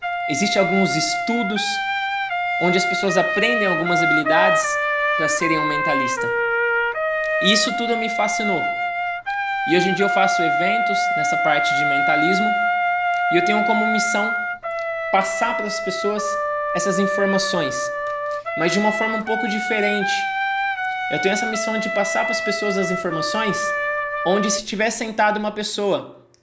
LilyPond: \new Staff \with { instrumentName = "trumpet" } { \time 4/4 \tempo 4 = 78 f''2 g''4 f''4 | dis''4 f''8 dis''8 d''4 c''4 | ais'4 dis''4 f''2 | g''4 f''2.~ |
f''2. e''4~ | e''4 d''2. | e''4 fis''4 g''4 fis''4 | e''2 d''2 | }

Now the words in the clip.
existem alguns estudos onde as pessoas aprendem algumas habilidades para serem um mentalista. E isso tudo me fascinou. E hoje em dia eu faço eventos nessa parte de mentalismo e eu tenho como missão passar para as pessoas essas informações, mas de uma forma um pouco diferente. Eu tenho essa missão de passar para as pessoas as informações onde se tiver sentado uma pessoa